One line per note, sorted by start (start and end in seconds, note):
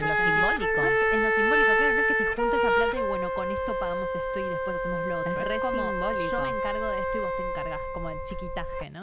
0.00 0.59 G#4
0.60 2.36 A4
2.37 2.95 A#4
2.95 8.83 C5